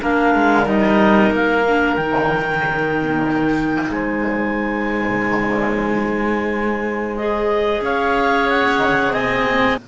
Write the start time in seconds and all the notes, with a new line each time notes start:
0.00 A#3 D4 A#4 F5
0.35 G#3
0.63 G3 D#4 D#5
1.30 A#3 F5
1.67 D4
1.96 D#3 D#4 G5
3.89 G#3 C5 G#5
7.16 G#4 D#5
7.81 C#4 C#5 F5
8.49 F#5
9.12 C4 D#5 G#5